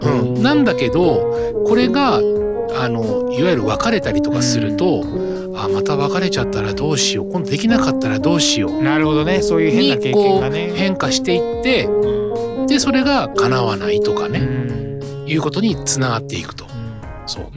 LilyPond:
\new Staff \with { instrumentName = "tuba" } { \time 4/4 \tempo 4 = 117 b,4 b4 ais4 gis8 fis8 | gis4 ais4 b4 cis'4 | d'2 fis4 g4~ | g2. c'4 |
d'4 dis'4 gis2~ | gis4 cis'8 c'8 ais4 gis4 | ais8 c'8 cis'4 g4 gis4 | cis1 | }